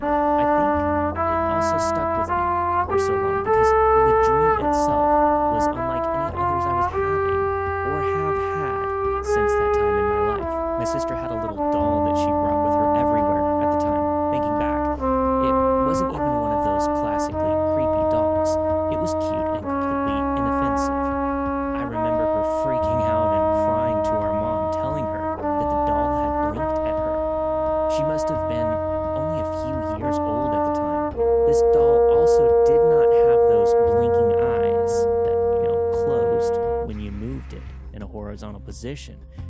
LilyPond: \new Staff \with { instrumentName = "trombone" } { \time 4/4 \tempo 4 = 52 d'4 e'4 f'8 g'8 a'4 | d'4 e'8 f'8 g'2 | gis'4 e'4 d'2~ | d'4 c'4 d'4 dis'4~ |
dis'4 cis'2 dis'4~ | dis'2 d'4 dis'4~ | dis'2 d'4 ais4~ | ais1 | }